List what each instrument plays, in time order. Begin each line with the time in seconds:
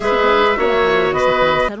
0.00 bassoon G#3, clarinet G#4, oboe B4, flute E5
0.55 bassoon A#3, clarinet F#4, oboe C#5
1.12 bassoon B3, oboe B4, flute D#5